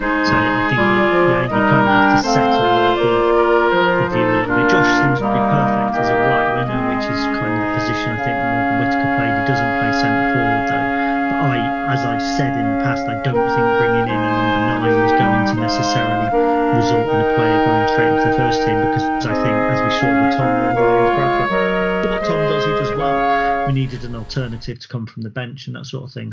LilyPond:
<<
  \new Staff \with { instrumentName = "flute" } { \time 4/4 \tempo 4 = 81 c''4 d''4 dis''8 g''8 f''4 | d''4 c''4 ais'2 | dis''2. f''4~ | f''1~ |
f''2 g''4 gis''4 | g''4 f''2 g''4~ | g''2 dis''4 f''4~ | f''4 dis''2 f''4 | }
  \new Staff \with { instrumentName = "oboe" } { \time 4/4 gis'2 ais'4 c''4~ | c''8 ais'4 a'8 f'4 dis'4 | g'4 gis'2.~ | gis'1~ |
gis'2 ais'4 c''4 | g'4 c''4 ais'2~ | ais'2 gis'2 | cis''2 c''4 cis''4 | }
  \new Staff \with { instrumentName = "clarinet" } { \time 4/4 dis'4 f'4 dis'8 d'8 c'8 f'8~ | f'4. dis'8 d'4 ais4~ | ais4 c'8 cis'8 dis'4 cis'4~ | cis'1~ |
cis'2. dis'4~ | dis'2 d'4 dis'4~ | dis'2. cis'8 dis'8 | f'4 ais'4 gis'2 | }
  \new Staff \with { instrumentName = "bassoon" } { \time 4/4 gis4 g8 f8 g4 a4 | ais4 f4 ais,4 g4 | dis4 gis4 gis,4 cis4~ | cis1~ |
cis4 cis'4 ais4 gis4 | ais8 g8 gis4 ais4 dis4~ | dis2 c'4 cis'8 c'8 | ais8 gis8 fis4 gis4 cis4 | }
>>